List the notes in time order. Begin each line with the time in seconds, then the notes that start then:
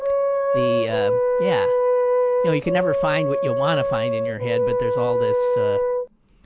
0.00 C#5
0.89 B4
2.64 C#5
4.38 B4